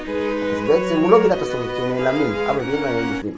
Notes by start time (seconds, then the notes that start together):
0.00 D#4
0.06 G#3 G#4 B4
0.37 B4
0.64 F#3 F#4 C#5
1.02 A#4
1.32 B3 B4 D#5
1.96 A#3 G#4 F5
2.26 G#3
2.59 A#3 C#4 A#4 F#5